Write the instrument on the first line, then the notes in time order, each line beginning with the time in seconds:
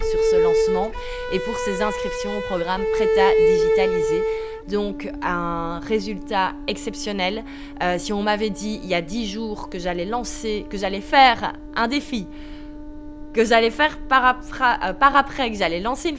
viola
0.00 A4
0.93 B4
2.76 A4
4.61 D4